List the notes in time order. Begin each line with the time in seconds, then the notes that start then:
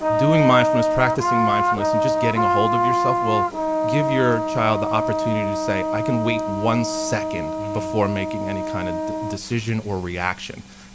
0.00 D#4
1.18 F4
1.77 D#4
2.36 F4
3.52 D#4